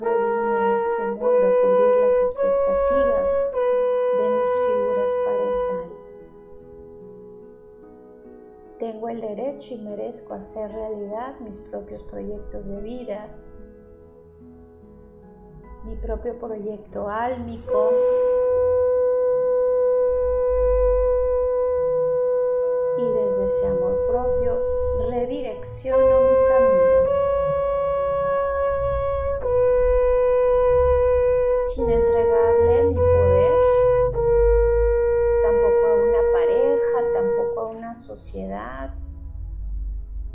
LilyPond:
\new Staff \with { instrumentName = "horn" } { \time 4/4 \tempo 4 = 51 ais'4 b'4 cis''4 b'4~ | b'4 gis'2.~ | gis'1~ | gis'2. b'4~ |
b'1~ | b'2 c''4 cis''4~ | cis''4 b'2 ais'4 | b'4 ais'2. | }